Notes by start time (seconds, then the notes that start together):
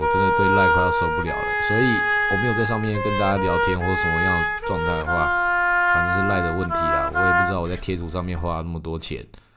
0.00 A#4
1.25 G#4
2.93 C5
3.35 A#4
3.80 G#4
4.62 A#4
5.05 F4
6.68 E4
7.13 F4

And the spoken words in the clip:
我真的对赖快要受不了了，所以我没有在上面跟大家聊天或什么样状态的话，反正是赖的问题啦。我也不知道我在贴图上面花了那么多钱，